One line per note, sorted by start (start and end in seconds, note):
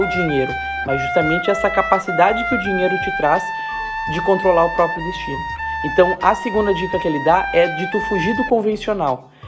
0.00 0.28 F5
0.28 0.87 G5
0.89 1.44 F5
1.44 2.03 E5
2.06 2.64 F5
2.64 3.23 G5
3.23 4.98 A5
4.98 5.57 A#5
5.57 6.16 A5
6.20 7.35 A#5
7.35 7.91 G5
7.91 8.50 A5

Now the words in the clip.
o dinheiro, mas justamente essa capacidade que o dinheiro te traz de controlar o próprio destino. Então, a segunda dica que ele dá é de tu fugir do convencional.